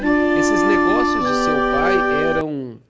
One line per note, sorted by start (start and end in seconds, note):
0.00 1.19 D4
0.00 1.22 F4
0.00 2.41 D5
0.00 1.22 A5
1.19 2.39 B3
1.19 2.41 G5
1.25 2.41 G4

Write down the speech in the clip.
Esses negócios de seu pai eram